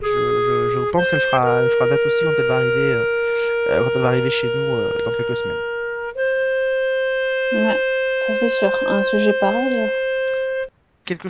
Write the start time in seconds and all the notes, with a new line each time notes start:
0.01 G#4
0.95 C5
1.42 A#4
6.15 C5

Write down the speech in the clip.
je, je, je pense qu'elle fera, elle fera date aussi quand elle va arriver, quand elle va arriver chez nous dans quelques semaines. Ouais, ça c'est sûr. Un sujet pareil. euh, Quelque